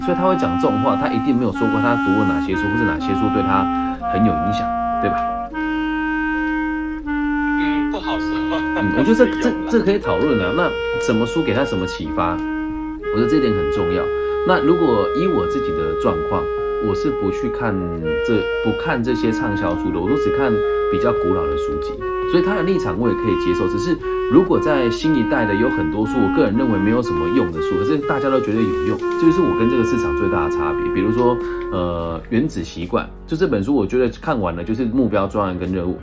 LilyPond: \new Staff \with { instrumentName = "clarinet" } { \time 4/4 \tempo 4 = 60 c'4. cis'4 dis'8 c'4 | ais4. dis'4. d'4 | dis'2 ais'2 | dis'4 gis'2.~ |
gis'2 ais'4 dis'4 | gis'2 fis'4 f'4 | fis'8 f'8 dis'4 cis'8 dis'8 f'8 g'8 | gis'8 fis'8 f'2. | }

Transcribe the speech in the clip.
所以他会讲这种话，他一定没有说过他读了哪些书，或者哪些书对他很有影响，对吧？嗯，不好说。嗯， 我觉得这这这可以讨论了。那什么书给他什么启发？我觉得这一点很重要。那如果以我自己的状况，我是不去看这不看这些畅销书的，我都只看比较古老的书籍。所以他的立场我也可以接受。只是如果在新一代的有很多书，我个人认为没有什么用的书，可是大家都觉得有用，这就是我跟这个市场最大的差别。比如说，呃，原子习惯，就这本书，我觉得看完了就是目标、专案跟任务。